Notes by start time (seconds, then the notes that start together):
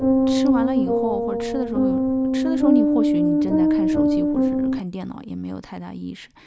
0.00 C4
0.87 A#3
1.74 C4
2.59 D4
3.49 D#4
3.93 D4
4.34 C4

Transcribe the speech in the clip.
吃完了以后，或者吃的时候有。吃的时候，你或许你正在看手机或者看电脑，也没有太大意识。